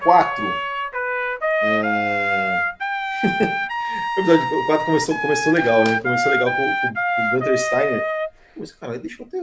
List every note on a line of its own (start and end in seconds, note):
0.00 0.92 C#5
0.93 1.39 B4
1.40 1.83 D#5
1.83 2.75 F5
2.79 3.69 G5
3.69 5.07 A#5
5.09 5.55 G#5
5.56 6.02 G5
6.04 6.45 F5
6.45 6.91 G5
6.94 7.40 F5
7.40 8.32 D#5